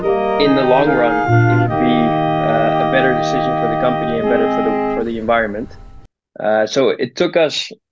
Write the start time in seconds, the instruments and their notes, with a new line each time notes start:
0.00 tuba G3, clarinet A#3 D#5, flute A#4
0.42 tuba D#3, clarinet D#4, flute G#4
0.62 flute G4
0.84 tuba A#3, flute G#4, clarinet F5
1.26 tuba A#2, clarinet D4, flute F4
1.66 tuba D#3, clarinet A#3 D#5, flute G4
4.18 tuba G#3, clarinet C4, flute G#4